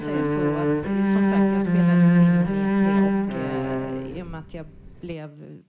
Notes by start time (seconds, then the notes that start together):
0.00 D3
0.86 G3
1.64 F3
2.45 G3
3.27 C3